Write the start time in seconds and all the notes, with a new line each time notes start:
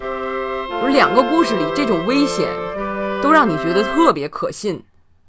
0.00 C4 G4 C5 E5
0.67 A3 F4 F5
1.35 E3 G4 E5
2.04 F3 A4 D5
2.74 G3 G4 B4
3.43 C4 C5 E5